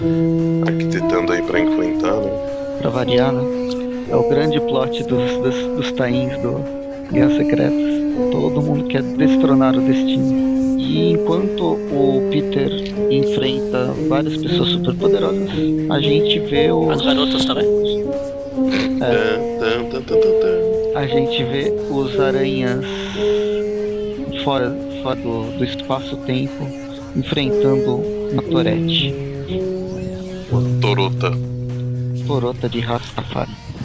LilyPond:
\new Staff \with { instrumentName = "tuba" } { \time 4/4 \tempo 4 = 59 e4 e'8 dis'8 cis'4 b4 | ais4 b4 cis'4 d'4 | b4 c'4.~ c'16 gis4 g16~ | g8. gis4 dis8 f8 g8 dis8 gis16~ |
gis16 ais8 c'8 gis8 cis'8 c'8 ais4 a16~ | a8. ais8 gis8 g4 gis4 cis'16~ | cis'2. gis4 | e8 cis8 fis4 b,2 | }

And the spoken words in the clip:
arquitetando aí pra enfrentar, né? Pra variar, né? É o grande plot dos, dos, dos tains do Guerras Secretas. Todo mundo quer destronar o destino. E enquanto o Peter enfrenta várias pessoas superpoderosas, a gente vê os. As garotas também? É. Tan, tan, tan. A gente vê os aranhas fora, fora do, do espaço-tempo enfrentando uma torete. Uma torota. Torota de Rastafari.